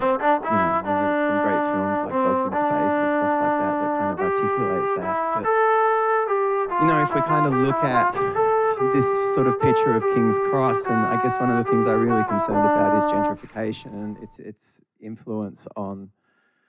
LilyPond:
\new Staff \with { instrumentName = "trombone" } { \time 4/4 \tempo 4 = 144 c'8 d'8 e'4 d'2~ | d'4 c'4 d'2~ | d'2 g'2 | e'4 a'2 g'4 |
f'4 e'8 f'8 g'8 e'8 f'8 g'8 | a'4 g'2 a'4 | g'2 fis'2 | g'4 fis'8 e'8 d'2 | }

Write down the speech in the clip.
you know, and there are some great films like Dogs in Space or stuff like that that kind of articulate that. But, you know, if we kind of look at this sort of picture of King's Cross, and I guess one of the things I'm really concerned about is gentrification and its, its influence on